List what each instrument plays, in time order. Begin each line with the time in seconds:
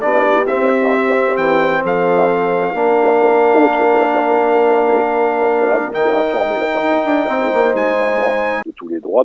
0.00 bassoon B3, trombone D4, horn G4, trumpet D5
0.46 bassoon C4, trombone C4, trumpet E5
1.37 bassoon E3, trumpet G5
1.82 bassoon F3, horn A4, trumpet F5
2.74 bassoon A#3, trombone D4, horn A#4
5.92 bassoon D#3, trombone D#4, trumpet G5
6.82 bassoon D#4
7.04 bassoon D4
7.27 bassoon C4, horn C5
7.53 bassoon A#3
7.74 bassoon G#3, trumpet G#5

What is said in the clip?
des données à caractère personnel par une personne autre que la personne concernée. Vous devez informer la personne concernée dans le délai d'un mois de tous les droits